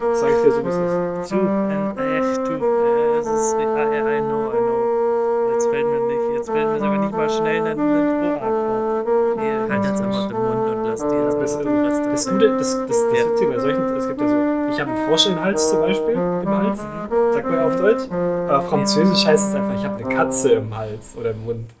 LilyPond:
\new Staff \with { instrumentName = "bassoon" } { \time 4/4 \tempo 4 = 93 ais4 f4 g4 c'4 | ais4 a2 ais4~ | ais2 a8 g8 a4 | d'4 a4 ais8 a8 g4 |
a4 d4 d'4 c'4 | ais4 c'4 d'4 dis'4 | dis4 f8 g8 gis8 ais8 c'4 | f4 g2 c4 | }